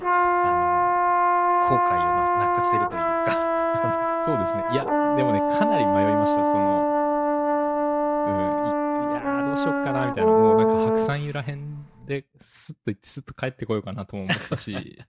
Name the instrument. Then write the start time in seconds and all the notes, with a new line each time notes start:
trombone
0.00 F4
2.91 E4
4.88 D4
9.22 C#4
10.16 A3